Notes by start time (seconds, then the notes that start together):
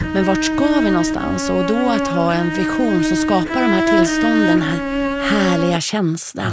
0.02 D#4
1.17 C#4
2.30 D#4
3.48 E4
4.05 D#4
4.59 C#4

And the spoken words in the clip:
Men vart ska vi någonstans? Och då att ha en vision som skapar de här tillstånden, den här härliga känslan.